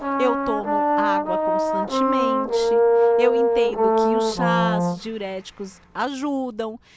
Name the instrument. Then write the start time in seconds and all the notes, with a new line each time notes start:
trombone
0.00 C#4
0.63 D4
1.25 D#4
1.88 C4
2.47 A#3
3.74 A3
4.35 F3